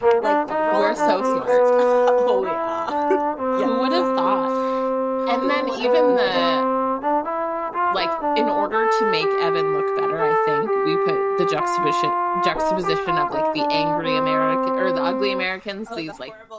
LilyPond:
\new Staff \with { instrumentName = "trombone" } { \time 4/4 \tempo 4 = 124 ais8 d'8 dis'4 d'8 c'8 b4~ | b4 e'4 d'4 c'4~ | c'1 | b4 c'4. d'8 e'4 |
f'8 e'8 d'4 a'4 g'4~ | g'4 a'4 g'2 | f'2 dis'8 g'8 f'8 dis'8 | d'4 c'2. | }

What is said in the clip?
Like b-roll we're so smart. Oh yeah, yeah who would have thought? And who then even the it? like in order to make evan look better i think we put the juxtaposition juxtaposition of like the angry american or the ugly americans oh, these the like